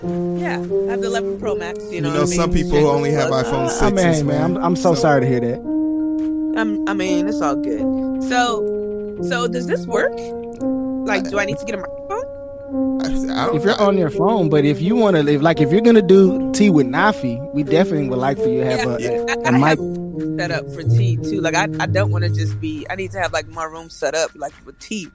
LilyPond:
\new Staff \with { instrumentName = "tuba" } { \time 4/4 \tempo 4 = 85 f4 g4 gis4 f4 | ais2 c'4 ais4 | dis'2 d'4 c'4 | gis4 f4 ais4 c'4 |
cis'2 c'4 ais8 gis8 | g4 gis4 ais4 c'4 | cis'4 g4 a4 ais4 | f8 dis8 cis8 ais,8 dis4 gis,4 | }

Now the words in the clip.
yeah, I have the 11 Pro Max. You you know, know, what I mean? some people Shameless only have plug. iPhone I, sixes. I mean, man, I'm, I'm so Some- sorry to hear that. I'm, I mean, it's all good. So, so does this work? Like, do I need to get a microphone? I, I don't, If you're I- on your phone, but if you want to live, like if you're gonna do tea with Nafi, we definitely would like for you to have Yeah. a, Yeah. I, a, a I mic. have set up for tea too. Like, I, I don't want to just be. I need to have like my room set up like with tea.